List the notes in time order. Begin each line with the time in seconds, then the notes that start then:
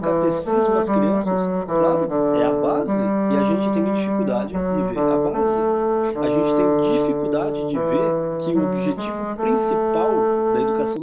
0.00 E3
0.45 A3
0.86 G3
1.24 F#3
1.67 E3
2.08 D3
2.86 G3
4.53 F#3
4.93 D3
5.32 A3
6.13 D3
7.72 E3
8.53 F#3
8.96 G#3
9.36 A3